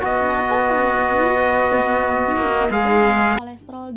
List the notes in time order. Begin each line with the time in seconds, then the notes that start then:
0.00 B3 F#4 B4 D#5
2.36 A#3
2.70 G#3 G#4 F5